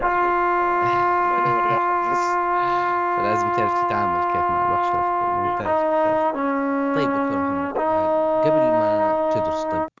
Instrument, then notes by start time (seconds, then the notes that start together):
trombone
0.01 F4
5.65 D#4
6.33 C#4
7.76 D#4